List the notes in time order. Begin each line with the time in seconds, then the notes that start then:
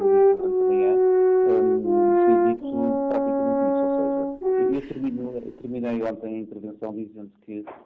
0.00 G4
0.39 F#4
1.83 F4
2.61 C#4
4.41 F#4